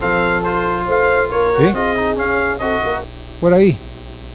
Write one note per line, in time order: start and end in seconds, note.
0.00 0.87 F3
0.00 0.43 C4
0.00 0.85 A4
0.00 0.43 F5
0.43 1.53 F4
0.43 0.87 C5
0.86 1.30 A3
0.86 1.28 C5
0.86 1.30 F5
1.28 1.73 A#3
1.28 1.71 A#4
1.28 1.73 C#5
1.53 1.75 F#4
1.73 2.16 C4
1.73 1.96 F4
1.73 2.60 G#4
1.73 2.17 D#5
1.96 2.16 D#4
2.16 2.59 C#4
2.16 2.60 C#4
2.16 2.58 F5
2.58 2.81 C4
2.58 3.04 F#4
2.58 2.83 A4
2.58 3.02 D#5
2.83 3.04 A#3
2.83 3.04 A#4